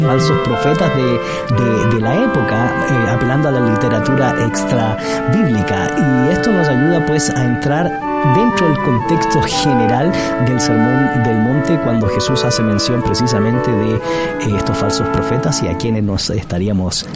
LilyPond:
<<
  \new Staff \with { instrumentName = "flute" } { \time 4/4 \tempo 4 = 120 e''4 f''8 e''8 d''2 | c''2. d''4~ | d''4 e''2 fis''4~ | fis''2.~ fis''8 g''8 |
a''4 ais''8 b''8 a''4 g''4 | e''4 fis''2 e''4 | d''2 cis''4 b'4~ | b'4 a'2. | }
  \new Staff \with { instrumentName = "oboe" } { \time 4/4 c''2. b'4 | g'1 | a'4 b'4 a'2~ | a'1 |
d''2 cis''4 b'4 | a'1 | b'2 a'2 | gis'4 e'2. | }
  \new Staff \with { instrumentName = "clarinet" } { \time 4/4 g'4 a'2 g'8 f'8 | e'2. d'4~ | d'2 cis'4 d'4~ | d'1 |
fis'4 g'8 fis'8 e'4 d'4 | e'4 d'2 e'4 | fis'4 e'4. fis'16 g'16 fis'4 | e'8 d'8 cis'2. | }
  \new Staff \with { instrumentName = "bassoon" } { \time 4/4 c'8 b8 a8 g8 f4 g4 | c2 c'4 b4 | fis4 g4 a4 d4~ | d1 |
d'4 g4 a4 b4 | cis'4 d'2 cis'4 | b8 a8 gis4 a4 d4 | e4 a,2. | }
>>